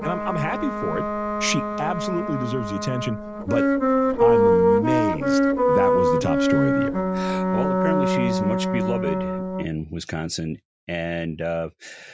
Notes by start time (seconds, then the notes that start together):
0.00 G#3
3.46 C#4
3.79 C4
4.17 A#3
4.82 D#4
5.20 C#4
5.55 B3
6.21 C#4
6.93 F#3